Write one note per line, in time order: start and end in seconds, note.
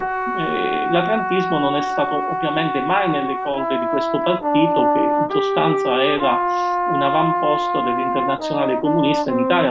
0.00 3.53 F#4
3.53 4.41 E4
4.41 5.29 D4
5.29 6.17 G4
6.19 8.39 F4
8.39 8.82 D#4
8.82 9.26 D4
9.26 9.68 C4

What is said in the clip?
eh, l'atlantismo non è stato ovviamente mai nelle corde di questo partito che in sostanza era un avamposto dell'internazionale comunista in Italia,